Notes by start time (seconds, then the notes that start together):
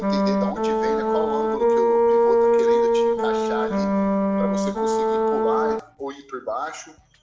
0.00 G3
0.55 A3
1.58 A#3
3.16 A3
3.69 G3
4.74 A3